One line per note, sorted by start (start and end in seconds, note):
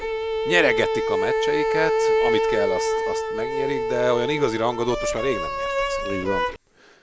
0.00 4.88 A4
4.88 5.16 D5
5.17 6.25 C#5
6.25 6.52 B4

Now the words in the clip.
Nyeregetik a meccseiket, amit kell, azt, azt megnyerik, de olyan igazi rangadót most már rég nem nyertek szerintem. Így van.